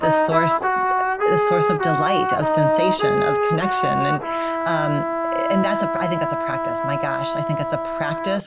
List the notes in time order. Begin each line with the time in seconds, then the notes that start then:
0.01 D#4
0.31 E4
0.62 F#4
1.19 G#4
1.79 F#4
2.40 D#4
2.99 G#4
3.60 F#4
4.21 E4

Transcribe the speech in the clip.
This source a source of delight, of sensation, of connection, and um, and that's a I think that's a practice. My gosh, I think that's a practice,